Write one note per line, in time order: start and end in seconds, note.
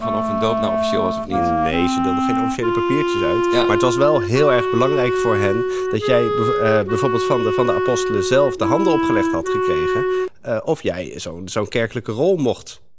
0.00 1.27 A3
1.29 1.71 A#3
1.71 2.57 C4
2.59 4.31 F4
4.32 5.98 F#4
5.98 6.84 G#4
6.85 8.57 F#4
8.57 9.42 E4
9.42 10.27 F#4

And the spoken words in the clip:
van of een doop nou officieel was of niet? Nee, ze deelden geen officiële papiertjes uit. Ja. Maar het was wel heel erg belangrijk voor hen... dat jij eh, bijvoorbeeld van de, van de apostelen zelf de handen opgelegd had gekregen... eh, of jij zo'n zo'n kerkelijke rol mocht,